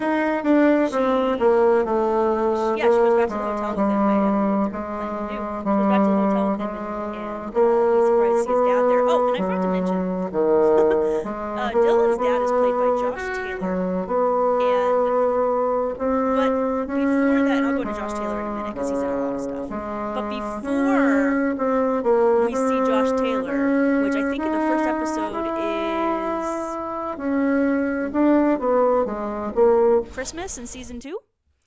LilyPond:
\new Staff \with { instrumentName = "bassoon" } { \time 4/4 \tempo 4 = 64 dis'8 d'8 c'8 ais8 a4 ais8 gis8 | g4 gis4 g4 gis4 | ais4 b4 fis4 dis4 | gis8 ais8 b4 fis'8 fis8 b4~ |
b4 c'4 cis'4 gis4 | cis4 gis4 cis'4 c'8 ais8 | c'4 cis'4 dis'4 e'4~ | e'4 cis'4 d'8 b8 gis8 ais8 | }